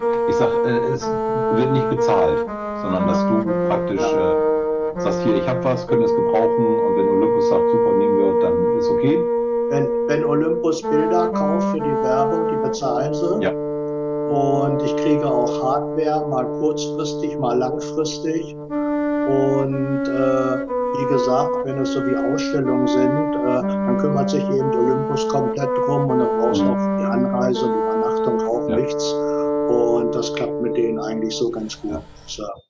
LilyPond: \new Staff \with { instrumentName = "bassoon" } { \time 4/4 \tempo 4 = 61 ais4 a4 ais8 gis8 g8 f8 | dis4 f4 ais2~ | ais2. a8 g8 | a4 d2.~ |
d2. d'4 | cis'4 b4 cis'4 d'4 | g4 a4 b8 a8 g4 | a4 d2. | }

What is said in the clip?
ich sag, äh, es wird nicht bezahlt, sondern ja. dass du praktisch ja. äh, sagst, hier, ich habe was, können es gebrauchen und wenn Olympus sagt, super, nehmen wir, dann ist okay. Wenn, wenn Olympus Bilder kauft für die Werbung, die bezahlen sie. Ja. Und ich kriege auch Hardware, mal kurzfristig, mal langfristig. Und äh, wie gesagt, wenn es so wie Ausstellungen sind, äh, dann kümmert sich eben Olympus komplett drum und dann brauchst du mhm. auch die Anreise und Übernachtung auch ja. nichts. Und das klappt mit denen eigentlich so ganz gut. Ja. So.